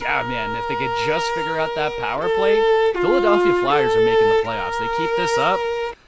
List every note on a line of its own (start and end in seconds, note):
0.00 2.18 A#4
2.22 2.94 A4
2.94 3.68 F4
3.70 4.44 A4
4.44 5.93 A#4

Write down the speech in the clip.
yeah, man, if they could just figure out that power play, Philadelphia Flyers are making the playoffs. They keep this up